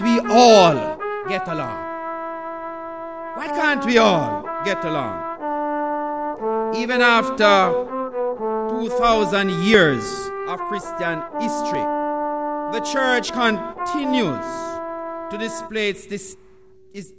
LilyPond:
\new Staff \with { instrumentName = "trombone" } { \time 4/4 \tempo 4 = 122 e'8 gis'8 a'8 dis'8 gis'8 fis'8 e'4~ | e'2. d'8 cis'8 | d'4 e'2 d'4~ | d'4 a4 b8 c'8 d'8 b8 |
c'8 b8 a4 b8 d'8 g'4~ | g'4. f'8 e'4 d'4~ | d'2. e'4 | f'8 d'8 e'2. | }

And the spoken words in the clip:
we all get along? Why can't we all get along? Even after 2,000 years of Christian history, the church continues to display its, its